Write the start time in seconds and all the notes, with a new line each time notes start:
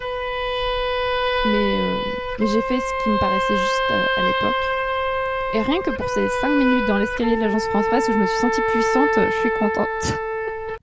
0.00 B4
2.39 C5
5.99 B4
7.21 A4